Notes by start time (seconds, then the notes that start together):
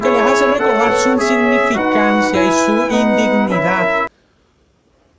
0.00 C#4 E4 G#4 C#5
0.58 A3 A4 C#5 F#5
0.87 B3
1.16 C#4 G#4 E5
1.74 D#4 F#4 B4 F#5
2.33 E4 G#5
2.90 B3 D#4 F#5
3.48 C#4 E4 E5
3.78 A#4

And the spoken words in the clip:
que les hace recordar su insignificancia y su indignidad